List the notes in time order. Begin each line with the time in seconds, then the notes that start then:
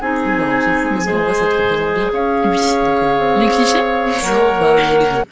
0.00 C4 D#4 G#4 G#5
1.03 G#3 G#4 C5
2.11 C#4 C#5 F5
3.18 C4
4.20 A#3 A#4 F#5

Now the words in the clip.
Oui, bah, on s'en fout, parce Mhm. qu'en vrai, ça te représente bien. Oui. Donc, euh, Les clichés? Non, bah, euh, les deux.